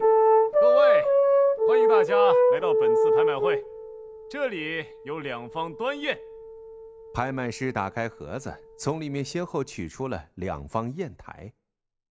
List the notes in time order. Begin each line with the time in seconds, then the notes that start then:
0.00 A4
0.53 D5
1.03 C#5
1.57 A4
2.07 B4
2.60 A4
3.37 G#4
3.61 A4